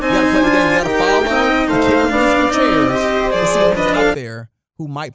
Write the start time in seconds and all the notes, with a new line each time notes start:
0.00 C4 D#4 C5 G#5
0.40 D4 F4
0.82 D#4 G4 A#4 G5
1.27 C4 D#4 D#5
1.67 A3 C5 F5
2.09 B3 D4 D5
2.49 C4 D#4 D#5
2.88 G4 C5
3.30 F3 G#4 D5
3.74 D4 B4 D#5
3.94 A4 F5